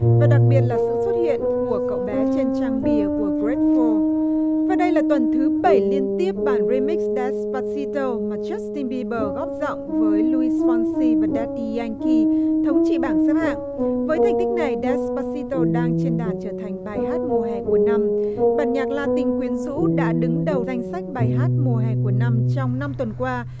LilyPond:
\new Staff \with { instrumentName = "tuba" } { \time 4/4 \tempo 4 = 85 ais,4 ais4 b4 c'4 | d'4 dis'2. | g4 gis2.~ | gis4 cis'4 dis'4 e'8 dis'8 |
cis'4 dis'4 e'8 dis'8 cis'8 b8 | ais4 b4 e4 fis4 | b8 ais8 gis4 ais4 b4 | e4 fis4 b,2 | }